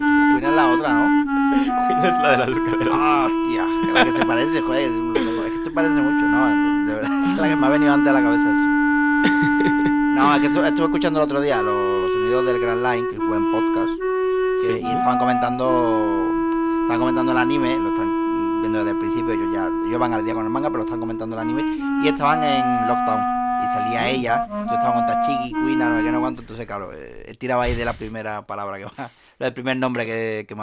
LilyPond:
\new Staff \with { instrumentName = "clarinet" } { \time 4/4 \tempo 4 = 73 d'8 e'8 d'8 cis'8 b4 e'4~ | e'2. d'4~ | d'8 cis'8 d'2.~ | d'2 fis'2 |
e'4 fis'4 b4 e'4~ | e'1~ | e'2 dis'8 cis'8 b4~ | b4. ais16 gis16 ais4 dis'4 | }